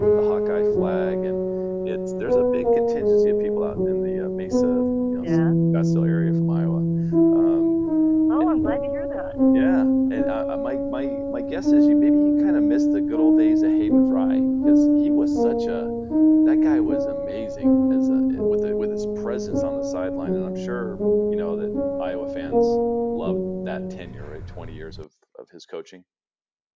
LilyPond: \new Staff \with { instrumentName = "tuba" } { \time 4/4 \tempo 4 = 80 gis4 fis2 b8 ais8 | gis4 fis4 b4 e4~ | e4. e'4 dis'4 cis'8~ | cis'8 c'4 cis'2 d'8~ |
d'4. dis'4 c'4 d'8~ | d'8 ais4 dis'4 cis'4 c'8~ | c'8 gis4. cis'4 fis4 | gis4 cis'4 ais4 fis4 | }